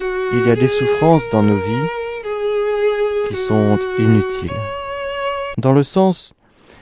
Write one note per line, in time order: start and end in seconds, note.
0.00 0.55 F#4
0.55 1.10 G#4
1.12 2.23 A#4
2.23 3.33 G#4
3.33 4.44 F#4
4.47 5.55 C#5